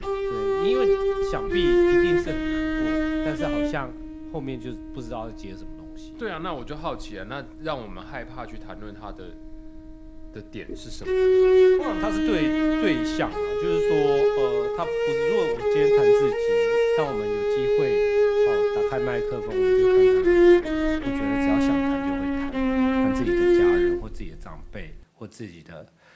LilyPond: \new Staff \with { instrumentName = "viola" } { \time 4/4 \tempo 4 = 80 g'2 f'4 dis'4~ | dis'8 d'8 dis'2.~ | dis'1~ | dis'2~ dis'8. fis'4 dis'16~ |
dis'4.~ dis'16 gis'2 ais'16~ | ais'8. gis'4 ais'4 gis'4~ gis'16~ | gis'2 fis'4 f'8 dis'8 | cis'2 c'4 f'4 | }